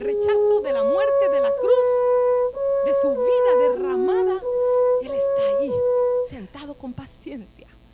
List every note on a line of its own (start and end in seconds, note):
0.00 0.63 G#4
0.63 1.57 C#5
1.57 2.52 B4
2.53 3.15 C#5
3.15 3.75 B4
3.75 4.38 F#4
4.41 5.04 B4
5.06 5.67 C#5
5.67 6.30 B4